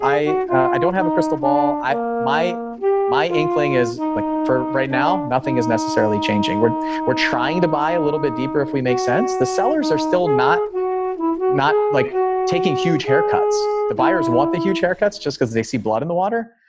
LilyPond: \new Staff \with { instrumentName = "saxophone" } { \time 4/4 \tempo 4 = 129 gis'8 fis'8 f'4 dis'4 d'4 | ais2 g'4 f'4~ | f'8 dis'2 d'4 dis'8~ | dis'1~ |
dis'2. fis'4~ | fis'4 dis'4 gis'4 fis'4 | e'8 fis'8 gis'4 fis'2 | gis'2 e'2 | }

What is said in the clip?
I, uh, I don't have a crystal ball. I, my, my inkling is like for right now, nothing is necessarily changing. We're, we're trying to buy a little bit deeper if we make sense. The sellers are still not not like taking huge haircuts. The buyers want the huge haircuts just because they see blood in the water,